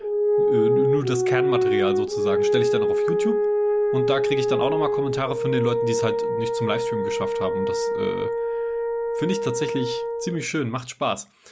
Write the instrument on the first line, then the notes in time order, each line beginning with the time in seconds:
horn
0.00 G#4
1.01 F#4
2.07 G#4
5.25 A#4